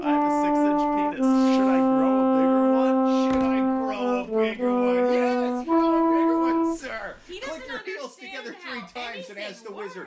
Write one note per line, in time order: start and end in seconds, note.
0.00 1.13 D4
1.13 3.95 C4
3.95 4.23 B3
4.24 4.52 A3
4.55 5.64 B3
5.64 6.77 E4